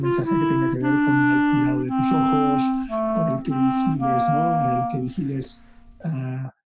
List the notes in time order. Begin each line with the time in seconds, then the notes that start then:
0.00 F4
0.22 E4
0.80 D4
1.85 C4
2.86 A3
3.46 C4
3.97 A#3